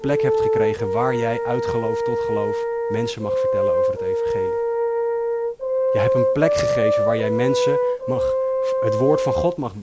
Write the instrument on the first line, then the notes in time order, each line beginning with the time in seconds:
horn
0.00 A4
0.77 A#4
3.19 C5
3.96 A#4
5.59 C5
6.39 D5
7.18 B4
7.99 C5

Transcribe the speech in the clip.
plek hebt gekregen waar jij uit geloof tot geloof mensen mag vertellen over het evangelie. Jij hebt een plek gegeven waar jij mensen mag, het woord van God mag,